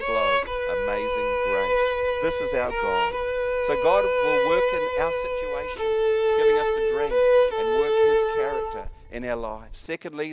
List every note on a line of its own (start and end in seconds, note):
0.00 0.44 C#5
0.46 2.67 B4
2.69 3.12 A#4
3.12 5.76 B4
5.77 7.09 A4
7.09 7.50 B4
7.50 8.83 A4